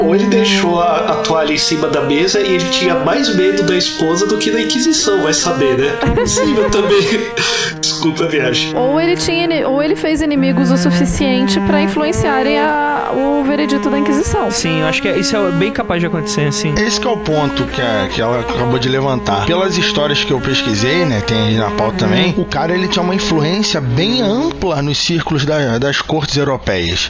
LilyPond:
\new Staff \with { instrumentName = "cello" } { \time 4/4 \tempo 4 = 78 g4 a4 ais4 c'4 | d'4 dis'4. d'8 c'8 ais8 | gis4 ais4 dis2~ | dis4. f4 g4 a8~ |
a8 ais4 gis4 ais8 c'8 cis'8~ | cis'8 gis2 cis'8 c'8 ais8~ | ais8 gis2 cis'8 c'8 ais8 | gis8 fis8 gis2 cis4 | }